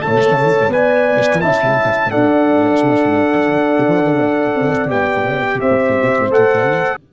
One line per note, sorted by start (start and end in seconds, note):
0.00 0.68 A3
0.00 0.70 A4
0.00 0.73 C#5
0.00 0.71 A5
0.68 1.37 B3
0.68 1.40 B4
0.68 1.41 G#5
0.74 1.41 D5
1.40 2.12 C#4
1.40 2.09 E4
1.40 2.11 E5
1.40 2.10 A5
2.09 4.54 D4
2.09 4.87 A4
2.09 5.60 D5
2.09 4.90 F#5
4.54 4.89 C4
4.87 5.59 B3
4.87 6.27 G4
4.87 5.60 G5
5.60 6.29 C4
5.60 6.97 C5
5.60 6.30 E5
6.29 6.97 A3
6.29 6.97 A4
6.29 6.97 F#5